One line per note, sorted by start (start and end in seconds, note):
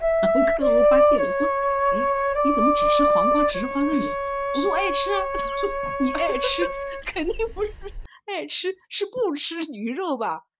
0.00 0.59 E5
0.60 1.18 D5
1.18 2.34 C#5
2.34 3.51 D5
3.52 7.05 C#5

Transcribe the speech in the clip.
然后客户发现了，说：“哎，你怎么只吃黄瓜，只吃花生米？”我说：“我爱吃啊。”他说：“你爱吃，肯定不是爱吃，是不吃鱼肉吧？”